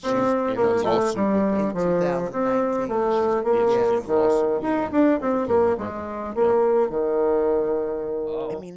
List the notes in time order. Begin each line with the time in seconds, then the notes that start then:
0.03 C4
0.56 A#3
0.84 A3
1.15 G3
1.73 F3
2.32 C4
2.88 A3
3.43 A#3
4.07 D#3
4.61 D#4
4.91 D4
5.21 C4
5.47 A#3
5.77 G#3
6.35 A#3
6.89 D#3